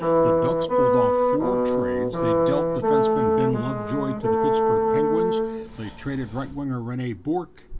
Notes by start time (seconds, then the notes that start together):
0.00 E3
0.68 B3
1.39 B2
2.12 E3
2.81 A3
3.52 G#3
4.22 A3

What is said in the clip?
The Ducks pulled off four trades. They dealt defenseman Ben Lovejoy to the Pittsburgh Penguins. They traded right winger Rene Bourque